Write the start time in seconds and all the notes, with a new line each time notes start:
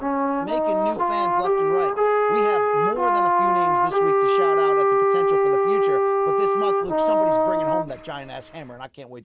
0.00 C#4
0.46 D#4
0.98 F4
1.44 G4
1.96 G#4
2.95 F4
3.91 G4
6.89 D#4